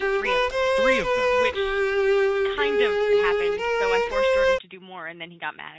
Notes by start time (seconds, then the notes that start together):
0.00 G4
0.24 B4
0.51 C5
1.02 B4
1.53 G4
2.57 G#4
3.58 A#4
4.11 C5